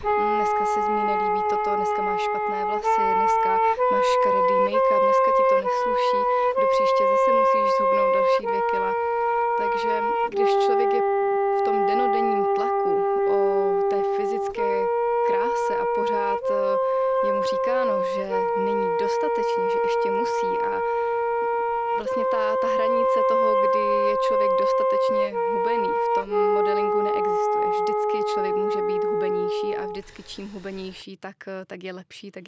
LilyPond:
\new Staff \with { instrumentName = "saxophone" } { \time 4/4 \tempo 4 = 64 gis'2. a'4 | b'4 c''4 b'4 c''4~ | c''4 ais'2 g'4~ | g'2.~ g'8 ais'8~ |
ais'4. c''2 ais'8~ | ais'2.~ ais'8 c''8~ | c''2. ais'4 | gis'1 | }